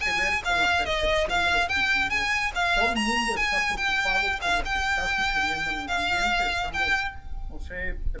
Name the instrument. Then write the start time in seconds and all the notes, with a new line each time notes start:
violin
0.00 G#5
0.44 F5
0.85 D#5
1.29 F5
1.68 G5
2.09 G#5
2.54 F5
2.95 A#5
3.36 G#5
3.77 G5
4.41 F5
4.64 G5
5.87 F5
6.73 G5